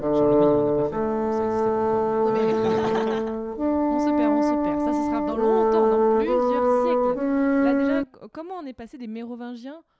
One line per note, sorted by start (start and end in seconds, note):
0.00 0.90 D3
0.90 3.56 A3
3.56 5.35 D4
5.35 6.24 A3
6.24 7.14 B3
7.14 8.04 C#4